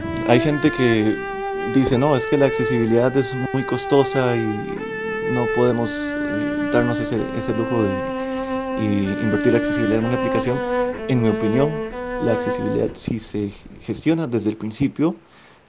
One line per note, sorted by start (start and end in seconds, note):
0.00 0.48 E4
0.50 0.96 F4
0.96 1.91 G4
1.93 2.86 A4
2.86 4.77 G4
4.77 5.69 A4
5.69 7.12 D4
7.17 9.04 C4
9.04 10.00 D4
10.02 10.45 C4
10.45 10.93 B3
10.97 11.91 A3
11.91 12.87 B3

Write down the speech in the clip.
hay gente que dice, no, es que la accesibilidad es muy costosa y no podemos eh, darnos ese, ese, lujo de invertir accesibilidad en una aplicación. En mi opinión, la accesibilidad, si se gestiona desde el principio,